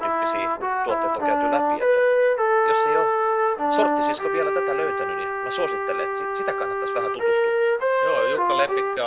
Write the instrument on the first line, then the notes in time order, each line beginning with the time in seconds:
trombone
0.00 E4
0.61 F#4
0.89 E4
1.19 D4
1.79 B4
2.37 A4
3.58 D4
4.18 G4
7.19 A#4
7.80 C5
8.37 F4
8.68 G4